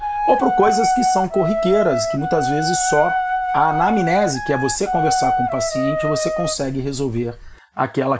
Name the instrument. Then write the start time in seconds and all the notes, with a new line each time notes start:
flute
0.00 G#5
0.39 F#5
1.30 E5
2.17 F#5
4.33 G#5
4.84 F#5
5.48 E5
5.70 D#5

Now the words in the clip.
ou por coisas que são corriqueiras, que muitas vezes só a anamnese, que é você conversar com o paciente, você consegue resolver aquela